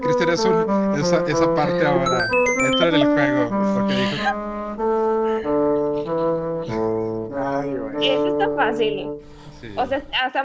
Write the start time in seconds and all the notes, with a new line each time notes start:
0.00 B3
0.36 A3
0.66 G3
1.00 F3
1.29 E3
1.62 F3
2.28 B3
2.54 C4
2.90 D4
3.49 G3
4.16 G#3
4.77 A3
5.43 D3
6.04 E3
6.66 A2
7.29 C#3
7.91 D3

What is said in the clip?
Cristian es un, esa, esa parte ahora. Entra en el juego. Porque dijo Ay, güey. Eso está fácil. Sí. O sea, hasta